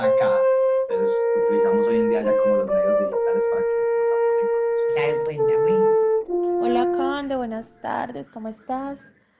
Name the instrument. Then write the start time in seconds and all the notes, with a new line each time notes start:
horn
0.00 C5
0.89 A#4
2.23 C5
2.68 D5
3.12 A#4
5.35 A4
6.28 F4